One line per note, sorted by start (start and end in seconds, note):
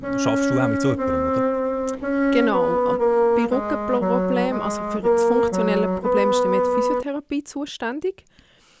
0.01 0.97 C#4
0.97 1.97 C4
2.01 2.50 C#4
2.50 2.98 B3
2.98 3.48 A#3
3.50 4.00 G#3
4.00 4.50 F#3
4.50 5.00 G#3
5.02 5.50 A#3
5.50 6.00 F#3
6.02 7.02 B3